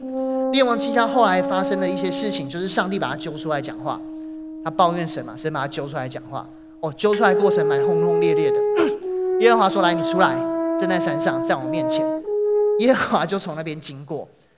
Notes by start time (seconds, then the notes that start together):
0.00 C4
0.64 C#4
2.57 D#4
7.06 G#4
9.01 F#4
9.65 E4
11.58 D#4
12.23 G#4